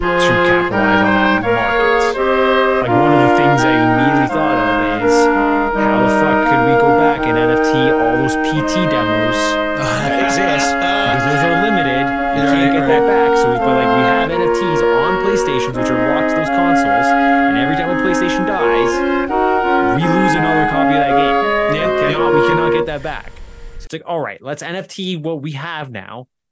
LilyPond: <<
  \new Staff \with { instrumentName = "flute" } { \time 4/4 \tempo 4 = 84 c''4 g''4 f''4 dis''4 | f''4 g''4 f''2 | dis''4 f''4 g''2 | dis''2 f''2~ |
f''2 fis''4 f''4 | cis''2 dis''4 f''4~ | f''8 fis''8 gis''2 fis''4 | gis''8 fis''8 f''4 dis''4 cis''4 | }
  \new Staff \with { instrumentName = "oboe" } { \time 4/4 gis'4 ais'8 c''8 cis''4 c''4 | ais'2 c''4 ais'4~ | ais'1 | c''2 gis'2~ |
gis'2 ais'4 c''4 | ais'2 gis'2~ | gis'2 cis''8 c''8 ais'4 | gis'4. cis''4 c''8 ais'4 | }
  \new Staff \with { instrumentName = "clarinet" } { \time 4/4 f'4 dis'4 ais'8 gis'8 g'4 | f'4 dis'8 d'8 dis'4 d'4 | dis'4. d'8 dis'2~ | dis'2 cis'2~ |
cis'2. c'4 | f'4 fis'4 dis'4 cis'4~ | cis'4 dis'4 f'4 fis'8 f'8 | dis'4 cis'8 gis'4 fis'8 f'4 | }
  \new Staff \with { instrumentName = "bassoon" } { \time 4/4 f4 g4 ais4 c'4 | d'4 dis'4 gis4 ais8 gis8 | g4 ais4 dis2 | gis2 cis2~ |
cis4 cis'4 ais4 a4 | ais2 c'4 cis'4~ | cis'4 c'4 ais8 cis'8 dis'8 cis'8 | c'8 gis8 cis'4 gis4 ais4 | }
>>